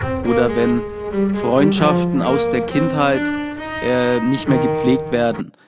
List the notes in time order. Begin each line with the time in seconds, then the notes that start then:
0.01 C4
0.25 A#3
0.47 G#3
1.11 G3
1.33 G#3
1.56 G3
1.79 F3
2.24 A#3
2.70 C4
3.12 D4
3.57 D#4
4.47 D#3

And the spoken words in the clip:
oder wenn Freundschaften aus der Kindheit äh, nicht mehr gepflegt werden.